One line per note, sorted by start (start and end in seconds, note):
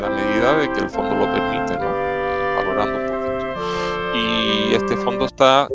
0.00 0.90 C3
0.00 0.90 E4
0.00 0.91 G4
0.00 0.88 C5
0.90 1.78 A3
0.90 1.77 C4
0.90 1.80 C5
0.90 2.66 F5
1.77 2.66 B3
1.77 3.54 G4
1.77 3.10 D5
2.66 3.54 C4
2.66 3.54 E5
3.10 5.29 C5
3.54 4.42 F3
3.54 4.41 A4
3.54 5.29 D5
4.41 5.29 G3
4.41 5.29 G4